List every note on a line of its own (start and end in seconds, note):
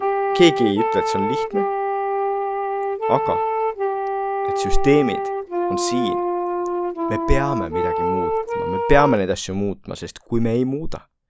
0.00 0.74 G4
0.74 1.49 A4
1.49 2.98 G4
2.98 3.73 A4
3.75 5.44 G4
5.46 6.93 F4
6.93 7.68 E4
7.69 8.44 A4
8.46 9.17 A#4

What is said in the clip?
keegi ei ütle, et see on lihtne, aga et süsteemid on siin. Me peame midagi muutma, me peame neid asju muutma, sest kui me ei muuda,